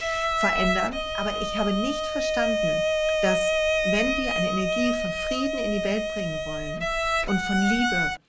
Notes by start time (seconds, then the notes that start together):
0.00 E5
0.92 D#5
6.80 E5
7.28 F#5